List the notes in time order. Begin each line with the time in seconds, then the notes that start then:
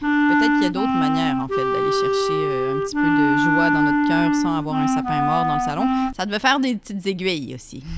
0.01 D4
0.73 C4
1.48 G4
2.91 D4
4.68 C4
5.02 B3
5.75 C4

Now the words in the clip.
Peut-être qu'il y a d'autres manières, en fait, d'aller chercher euh, un petit peu de joie dans notre cœur sans avoir un sapin mort dans le salon. Ça devait faire des petites aiguilles aussi.